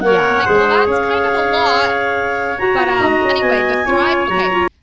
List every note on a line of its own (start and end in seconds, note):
0.00 0.44 A#3
0.00 0.45 A#4
0.00 0.45 C#5
0.00 0.85 F#5
0.45 0.86 G#3
0.45 2.58 G#4
0.45 0.86 C5
0.86 2.57 C#4
0.86 2.98 C#5
0.86 2.58 F5
2.58 3.85 F#4
2.58 2.77 F#4
2.58 3.41 A#5
2.77 2.98 F4
3.00 3.21 D#4
3.00 3.85 D#5
3.22 3.42 C#4
3.41 3.84 B3
3.41 4.26 G#5
3.85 4.28 C#4
3.85 4.27 F4
3.85 4.68 C#5
4.27 4.68 F#3
4.27 4.48 F#4
4.27 4.68 A#5
4.51 4.68 F4